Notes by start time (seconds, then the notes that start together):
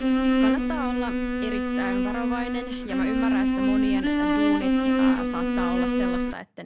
0.00 C4
0.57 B3
2.89 C4
4.03 D4
4.60 C4
5.17 B3